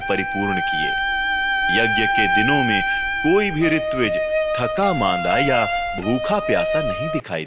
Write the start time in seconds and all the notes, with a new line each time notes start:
0.00 G5
3.61 D#5
4.81 F5
6.02 D#5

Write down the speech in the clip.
परिपूर्ण किए। यज्ञ के दिनों में कोई भी ऋत्विज थका मांदा या भूखा प्यासा नहीं दिखाई